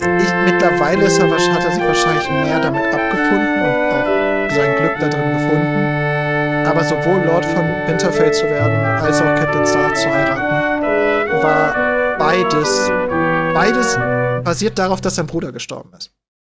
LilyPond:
<<
  \new Staff \with { instrumentName = "trumpet" } { \time 4/4 \tempo 4 = 133 c''2. a''4 | g''2 a''8 g''8 fis''4~ | fis''4 e''2 fis''4~ | fis''1~ |
fis''2 e''2 | d''2 e''4 fis''4 | e''4 fis''8 e''8 d''4 cis''4 | b'4 cis''2 d''4 | }
  \new Staff \with { instrumentName = "oboe" } { \time 4/4 a'2 c''2 | d''4 c''8 ais'8 a'2 | b'2 a'2~ | a'1~ |
a'2.~ a'8 g'8 | fis'4 a'4. g'8 fis'4 | b'4 fis'2~ fis'8 e'8 | d'4 g'4 fis'2 | }
  \new Staff \with { instrumentName = "horn" } { \time 4/4 f'2 g'4 f'4~ | f'4 e'2 d'4~ | d'2 cis'4 d'4~ | d'1~ |
d'2. cis'4 | d'4 fis'4 e'4 d'4~ | d'4 cis'4 b4 ais4 | b2~ b8 ais8 b4 | }
  \new Staff \with { instrumentName = "tuba" } { \time 4/4 f2 e4 f4 | ais4 c'4 cis'4 d'4 | b4 g4 a4 d4~ | d1~ |
d8 e8 fis8 g8 a4 a,4 | d4 d'4 cis'4 d'4 | gis4 ais4 b4 fis4 | g8 fis8 e4 fis4 b,4 | }
>>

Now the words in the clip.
ich mittlerweile ist er, hat er sich wahrscheinlich mehr damit abgefunden und auch sein Glück da drin gefunden. Aber sowohl Lord von Winterfell zu werden, als auch Captain Stark zu heiraten, war beides, beides basiert darauf, dass sein Bruder gestorben ist.